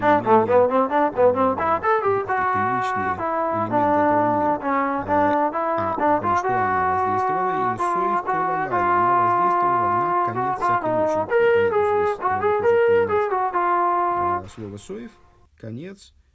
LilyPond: \new Staff \with { instrumentName = "trombone" } { \time 4/4 \tempo 4 = 133 d'8 a8 b8 c'8 d'8 b8 c'8 e'8 | a'8 g'8 fis'2 e'4~ | e'16 d'2 cis'4 d'8.~ | d'16 e'4 d'8 f'8 fis'4.~ fis'16~ |
fis'4~ fis'16 f'4 fis'4 f'8.~ | f'2. fis'8 f'8 | dis'4 ais'4 gis'4 fis'8 gis'8 | ais'4 gis'8 fis'8 f'2 | }